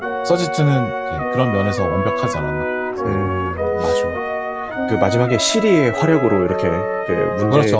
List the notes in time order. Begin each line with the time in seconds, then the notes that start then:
0.00 A#3 F#4 C#5 F#5
1.18 B3 B4 D#5
1.77 E4 C#5
2.33 D#4 F#4 B4
2.95 A#3 C#4 C#5
3.54 G#3 B3 B4 D#5
4.11 A#3 F#4 D#5
4.69 C4 D#4 F#5
5.27 C#4 E5
5.34 E4
5.90 G#4 C#5
6.47 F#3 A4 D#5
7.06 G#3 G#4 C5
7.40 F#4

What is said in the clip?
서지투는 이제 그런 면에서 완벽하지 않았나. 음, 맞아. 그 마지막에 시리의 화력으로 이렇게 그 문제 그렇죠.